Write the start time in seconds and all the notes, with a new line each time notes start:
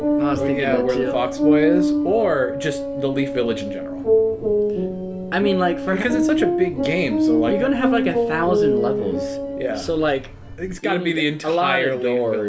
0.00 D4
0.34 C#4
0.70 B3
1.04 C#4
1.37 D4
2.04 C#4
4.04 A3
4.42 G#3
4.74 F#3
5.41 C#4
6.09 D#4
6.39 F4
6.77 C#4
7.09 D#4
7.46 C#4
7.78 C4
8.11 A#3
8.46 G#3
9.12 C#4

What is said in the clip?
I was Oh, thinking yeah, that where too. the Fox Boy is, or just the Leaf Village in general. I mean, like, for Because it's such a big game, so like you're gonna have like a thousand levels. Yeah. So like, it's got to be the entire Leaf doors.